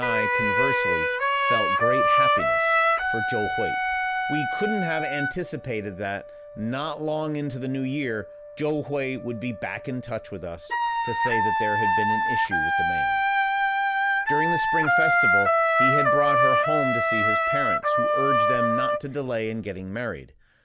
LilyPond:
\new Staff \with { instrumentName = "trumpet" } { \time 4/4 \tempo 4 = 101 b'2 cis''4 d''4 | e''4 fis''2.~ | fis''4 d''2.~ | d''1~ |
d''2 ais''4 a''4~ | a''4 g''2. | a''4 f''4 e''4 d''4 | e''2 d''2 | }